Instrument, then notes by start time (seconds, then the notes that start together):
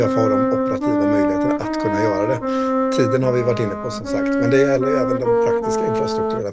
bassoon
0.00 C4
0.79 D4
1.62 D#4
2.40 C4
3.21 G#3
4.03 C#4
4.79 C4
5.23 A#3
5.60 A3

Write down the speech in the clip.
jag få ha de operativa möjligheterna att kunna göra det. Tiden har vi varit inne på som sagt, men det gäller även de praktiska infrastrukturella